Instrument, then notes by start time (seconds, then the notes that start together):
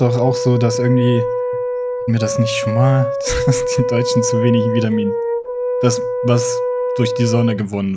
horn
0.00 B4
2.16 C#5
3.24 B4
4.89 A#4
5.44 B4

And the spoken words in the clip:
doch auch so, dass irgendwie. Hatten wir das nicht schon mal? Dass die Deutschen zu wenig Vitamin. Das, was durch die Sonne gewonnen